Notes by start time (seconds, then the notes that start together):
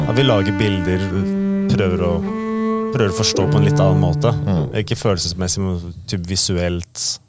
0.00 D4
1.14 G3
2.26 A3
3.42 D3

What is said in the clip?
At vi lager bilder, prøver å, prøver å forstå på en litt annen måte. Ikke følelsesmessig, men typ visuelt.